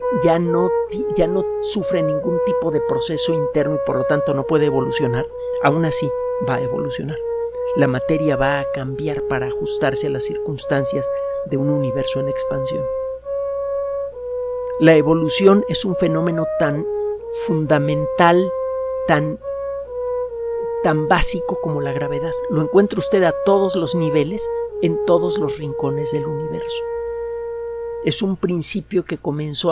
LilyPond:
\new Staff \with { instrumentName = "horn" } { \time 4/4 \tempo 4 = 68 b'8 ais'8 gis'4 cis''8 b'8 ais'8 b'8 | cis''4 ais'4 b'2 | ais'8 b'8 cis''4 gis'2 | cis''4 c''2 cis''4 |
b'2 cis''8 dis''8 gis'8 ais'8 | c''2 cis''8 b'8 ais'4 | b'2 cis''4 b'8 ais'8 | gis'4 ais'2. | }